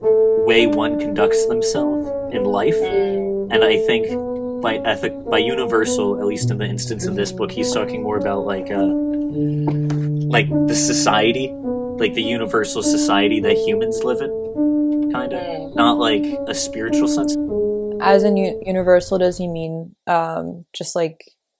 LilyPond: \new Staff \with { instrumentName = "tuba" } { \time 4/4 \tempo 4 = 103 a4 d'4 a4 d'8 cis'8 | b8 a8 g4 a4 b4 | cis'4 ais4 b4 b,4 | fis4 b4 cis'4 d'4 |
d2 d'4 cis'4 | b4 cis'4 d'4 a4~ | a4 d'4 cis'4 d'4 | cis'4 d'4 gis4 a4 | }